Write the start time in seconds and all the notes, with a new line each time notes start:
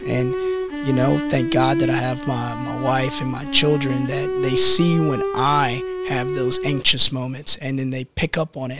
0.00 F#4
0.69 D4
1.36 E4
2.01 D4
3.42 C#4
4.09 F#4
4.77 G4
5.46 F#4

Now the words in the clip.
And you know thank god that i have my, my wife and my children that they see when i have those anxious moments and then they pick up on it.